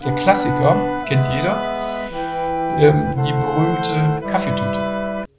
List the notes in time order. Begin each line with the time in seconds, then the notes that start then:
0.00 B3 D4 B4 F#5
1.03 G#3 B3 E5
2.09 E3 E4 G5
3.15 A3 C5 F#5
4.20 G3 B4 E5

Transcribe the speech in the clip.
Der Klassiker kennt jeder, ähm, die berühmte Kaffeetüte.